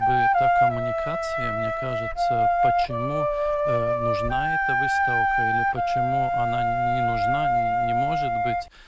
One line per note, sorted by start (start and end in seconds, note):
0.00 0.34 G5
0.34 0.70 F5
0.70 2.14 E5
2.15 2.87 F5
2.88 4.29 D5
4.29 5.73 G5
5.75 8.64 F5